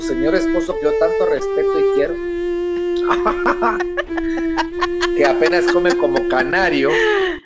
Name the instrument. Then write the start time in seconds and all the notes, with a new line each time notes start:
viola
0.00 E4
0.70 A4
1.38 G4
2.05 F4
4.08 E4
4.72 F4